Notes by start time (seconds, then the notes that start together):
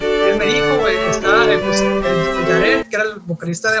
0.00 D4 F#4 A4 D5
0.19 G4
0.37 D3 A4 D5 F#5
0.78 A3 C#5 E5
1.01 G4
1.20 D3 F#4 A4 D5
1.60 G3 G4 B4
2.02 C4 C5 E5
2.34 B4
2.43 F#4 A4
2.63 E4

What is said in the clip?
Él me dijo, güey, está eh, pues, el, el, Jared, que era el vocalista de